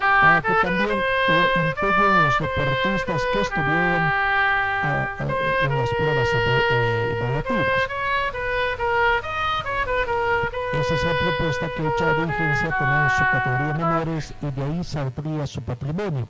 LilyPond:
\new Staff \with { instrumentName = "oboe" } { \time 4/4 \tempo 4 = 137 g'4 a'8 b'8 c''2 | d''4. c''4. b'4 | g'1 | c''4 ais'2.~ |
ais'4 c''4 cis''4 b'4 | ais'4 dis''4 cis''8 b'8 ais'4 | b'2. ais'4 | gis'4 fis'2~ fis'8 e'8 | }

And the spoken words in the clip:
para que también lo integren los deportistas que estuvieron en las pruebas eh, evaluativas. Esa es la propuesta que hecho la dirigencia tener su categoría menores y de ahí saldría su patrimonio.